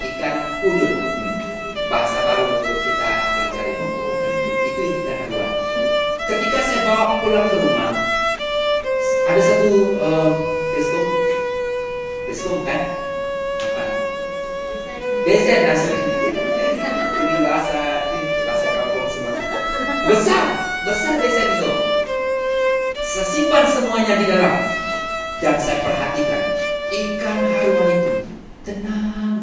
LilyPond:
\new Staff \with { instrumentName = "violin" } { \time 4/4 \tempo 4 = 68 e''2 d''4 e''4 | c''2 d''4 e''4 | d''4 e''8 d''8 c''4 b'4~ | b'2 cis''2~ |
cis''4 b'4 cis''8 d''8 e''4 | d''2 e''4 fis''4 | e''8 d''8 c''4 d''4 e''4~ | e''4 d''2 c''4 | }